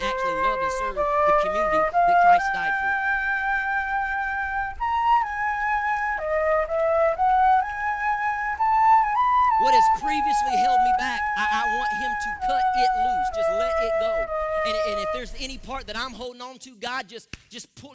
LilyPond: \new Staff \with { instrumentName = "flute" } { \time 4/4 \tempo 4 = 126 c''2 d''4 dis''4 | f''4 g''2.~ | g''2 ais''4 gis''4~ | gis''4 dis''4 e''4 fis''4 |
gis''2 a''4 gis''16 b''8. | a''4 gis''4 fis''4 gis''4~ | gis''2 fis''2 | e''2 dis''2 | }